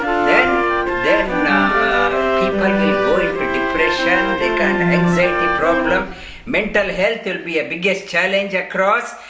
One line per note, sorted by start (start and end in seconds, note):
0.00 0.41 D4
0.00 1.03 F4
0.00 0.46 A4
0.00 0.63 F5
0.45 0.86 A#3
0.45 0.85 D5
0.68 0.87 G5
0.85 1.26 F4
0.85 1.26 C5
0.85 1.28 A5
1.03 1.23 E4
1.26 1.47 B3
1.26 1.70 D4
1.26 2.10 D5
1.26 1.71 G5
1.48 1.68 G3
1.70 1.91 A3
1.70 3.76 G4
1.70 2.10 F5
1.91 2.11 B3
2.10 2.52 C4
2.10 2.51 C5
2.10 2.51 E5
2.51 2.93 G3
2.51 3.34 B4
2.51 3.34 D5
2.94 3.14 G4
3.14 3.35 F4
3.34 3.77 E4
3.34 4.99 C5
3.34 3.77 G5
3.77 3.97 F4
3.77 3.98 F4
3.77 3.96 A5
3.96 4.18 C4
3.96 4.38 E4
3.96 4.37 G5
4.18 4.38 A#3
4.38 4.59 A3
4.38 5.60 F4
4.38 5.20 A5
4.59 4.78 G3
4.78 5.20 F3
5.03 5.11 D5
5.11 5.21 E5
5.20 5.61 A#3
5.20 5.62 D5
5.20 6.03 G5
5.60 6.02 C4
5.60 6.01 E4
5.60 5.82 C5
5.84 6.04 A#4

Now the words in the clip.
then then uh, people will go into depression they can't anxiety problem mental health will be a biggest challenge across